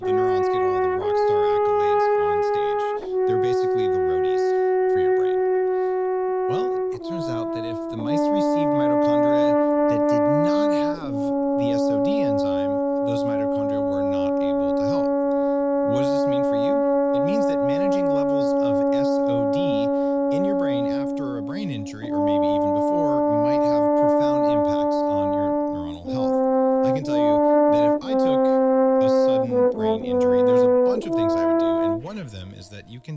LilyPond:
\new Staff \with { instrumentName = "horn" } { \time 4/4 \tempo 4 = 60 fis'4 gis'2 fis'4~ | fis'2. e'4 | d'2. cis'4~ | cis'1~ |
cis'1~ | cis'2 d'2~ | d'2 c'4 d'4 | c'4. b16 a16 b4 e'4 | }